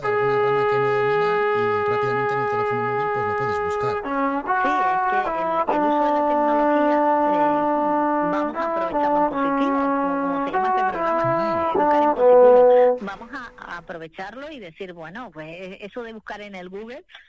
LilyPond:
\new Staff \with { instrumentName = "trombone" } { \time 4/4 \tempo 4 = 148 gis'1~ | gis'1~ | gis'2 cis'4 fis'4~ | fis'4 e'4 d'2~ |
d'1~ | d'4 e'4 d'4 cis'4~ | cis'2 fis'4 e'4~ | e'4 d'4 b2 | }